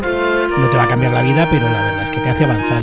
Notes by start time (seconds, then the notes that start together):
0.00 A3 F4 C5 F5
0.49 A#3 A#4 D5
0.95 D#3 D#4 G5
2.37 D#4
2.57 F4 G#5